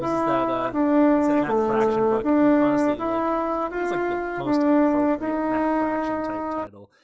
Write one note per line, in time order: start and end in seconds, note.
0.00 0.72 E4
0.72 1.46 D4
1.46 2.21 A3
2.23 2.97 D4
2.98 3.70 E4
3.70 4.44 F4
4.44 5.18 D4
5.19 6.67 D#4